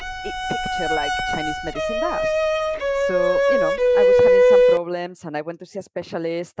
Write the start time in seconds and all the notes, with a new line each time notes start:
0.00 F#5
1.74 D#5
2.79 C#5
3.77 B4